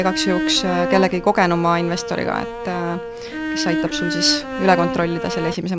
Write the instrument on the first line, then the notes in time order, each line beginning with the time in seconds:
cello
0.00 D#4
0.55 C4
1.09 A#3
3.31 D#4
3.89 D4
4.41 C4
5.01 A#3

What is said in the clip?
igaks juhuks kellegi kogenuma investoriga, et kes aitab sul siis üle kontrollida selle esimese